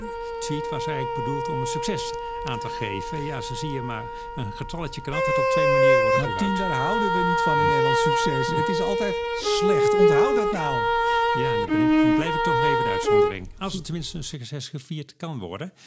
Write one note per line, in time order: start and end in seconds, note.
0.00 5.12 A#4
5.12 6.23 C5
6.23 9.42 A#4
9.43 10.54 G#4
10.57 11.67 A#4
11.67 12.23 D#4
12.24 13.04 A#4
13.04 13.32 G#4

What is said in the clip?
tweet was eigenlijk bedoeld om een succes aan te geven. Ja, zo zie je maar, een getalletje kan altijd op twee manieren worden maar gebruikt daar houden we niet van in Nederland succes. Het is altijd slecht. Onthoud dat nou. Ja, dan ben ik, blijf ik toch maar even de uitzondering. Als het tenminste een succes gevierd kan worden.